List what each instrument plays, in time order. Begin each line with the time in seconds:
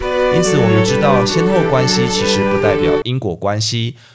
0.00 cello B3, viola F#4, violin B4 D5
0.44 cello F#3, violin A4
0.66 viola E4, violin C#5
0.85 cello G3, viola D4, violin B4
1.08 violin G4
1.28 cello D3, violin F#4 A4
1.50 cello E3, violin G4
1.74 cello F#3, violin A4
2.15 cello G3, violin B4
2.40 violin G4
2.59 cello D3, violin A4
2.82 violin F#4